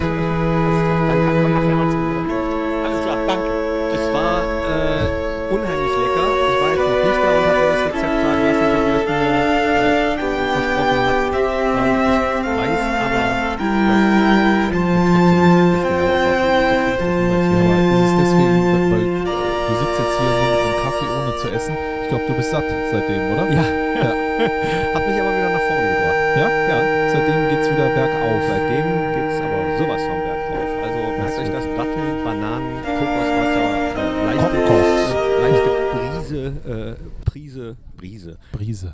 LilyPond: <<
  \new Staff \with { instrumentName = "violin" } { \time 4/4 \tempo 4 = 53 b'2 cis''2~ | cis''2 d''4 e''4 | f''4 g''4 e''4 f''4 | g''4 a''4 g''4 a''4~ |
a''4 ais''2 g''4~ | g''1~ | g''1~ | g''4 f''4 dis''2 | }
  \new Staff \with { instrumentName = "violin" } { \time 4/4 gis'2 a'2~ | a'4 cis''4 b'4 a'4~ | a'4 g'2 a'4 | ais'4 c''2.~ |
c''4 d''2 ais'4~ | ais'1~ | ais'1~ | ais'2~ ais'8 a'8 ais'4 | }
  \new Staff \with { instrumentName = "viola" } { \time 4/4 e'1~ | e'4 fis'2 e'4 | d'2 c'2 | e'4 f'4. e'8 f'4~ |
f'2. dis'4~ | dis'1~ | dis'1~ | dis'4 d'4 dis'8 f'8 g'4 | }
  \new Staff \with { instrumentName = "cello" } { \time 4/4 e2 a2~ | a4 ais4 b4 cis'4 | d'4 b4 c'4 a4 | g4 f4 c'4 f4~ |
f4 ais2 dis'4~ | dis'2. dis4~ | dis2. dis'4~ | dis'4 ais4 c'4 ais4 | }
>>